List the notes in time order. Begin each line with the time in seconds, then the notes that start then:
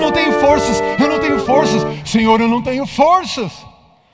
0.00 A#3 D4 F4 D5
0.24 A3
0.48 G3 A#4 E5
0.99 A3 C#4 A4
1.24 G4
1.45 D3 A3 F#4 D5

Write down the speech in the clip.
não tenho forças, eu não tenho forças. Senhor, eu não tenho forças.